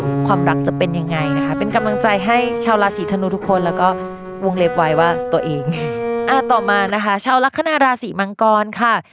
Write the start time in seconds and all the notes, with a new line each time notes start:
0.00 C#3
1.13 C#4
1.72 B3
2.29 A#3
2.85 G#3
3.45 F#3
4.59 B3
5.74 A#3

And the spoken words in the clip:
ความรักจะเป็นยังไงนะคะ เป็นกำลังใจให้ชาวราศีธนูทุกคนแล้วก็วงเล็บไว้ว่าตัวเองอะต่อมานะคะ ชาวลัคนาราศีมังกรค่ะ